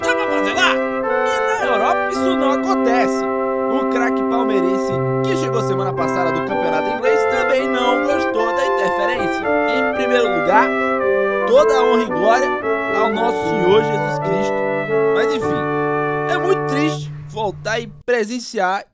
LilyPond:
<<
  \new Staff \with { instrumentName = "trumpet" } { \time 4/4 \tempo 4 = 113 e''2 fis''4 g''4 | e''1~ | e''2.~ e''16 c''8.~ | c''16 g''4 f''4 e''8 f''8 g''8 a''16~ |
a''4~ a''16 g''8 f''4 g''8 f''8 e''16~ | e''8. d''4 c''4 d''4 e''16~ | e''8. fis''2 e''4~ e''16~ | e''4 d''2. | }
  \new Staff \with { instrumentName = "horn" } { \time 4/4 b'4 c''2 d''4 | c''4 g'2.~ | g'1~ | g'4~ g'16 c''2~ c''8.~ |
c''4.~ c''16 d''2~ d''16~ | d''16 c''4 b'8 a'4 fis'4 a'16~ | a'2~ a'16 b'16 cis''16 b'4~ b'16 | a'1 | }
  \new Staff \with { instrumentName = "trombone" } { \time 4/4 g'2 a'4 g'4~ | g'4 c'2.~ | c'2.~ c'16 e'8.~ | e'16 d'4 a'4 g'4. f'16~ |
f'4~ f'16 g'8 a'4 g'4~ g'16~ | g'4. f'16 e'4 d'4 cis'16~ | cis'8. d'2.~ d'16 | cis'4 fis'2. | }
  \new Staff \with { instrumentName = "tuba" } { \time 4/4 e'8 d'8 c'4 b8 a8 b4 | c'1~ | c'4~ c'16 c2 c'8.~ | c'16 b4 a8 b8 c'8 d'8 e'8 f'16~ |
f'16 g'8 f'8 e'8 d'8 c'8 b4 c'16~ | c'8. g4 a4 b4 a16~ | a16 g8 fis8 e8 d4 g4~ g16 | a4 d2. | }
>>